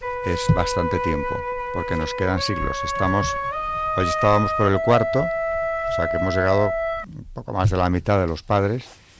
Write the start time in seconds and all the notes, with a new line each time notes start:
0.01 B4
2.36 C#5
3.51 D#5
4.71 E5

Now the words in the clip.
es bastante tiempo, porque nos quedan siglos. Estamos, hoy estábamos por el cuarto, o sea que hemos llegado un poco más de la mitad de los padres.